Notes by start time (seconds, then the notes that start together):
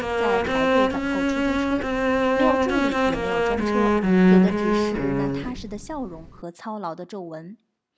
0.00 A#3
0.47 C4
0.90 C#4
1.82 C4
2.69 C#4
2.91 C4
3.13 A#3
3.59 G#3
4.02 F#3
4.50 G#3
4.97 C#3